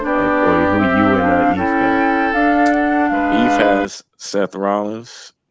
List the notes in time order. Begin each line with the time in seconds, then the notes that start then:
0.00 B3 D4 G4 D5
0.77 C4 E5
1.17 D4 F5
1.54 C#4 E4 A4 G5
2.33 D4 F5
2.71 F#5
3.08 G#3 B4 F5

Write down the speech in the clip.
Hey, Cody, who you and uh, Eve got? Eve has Seth Rollins,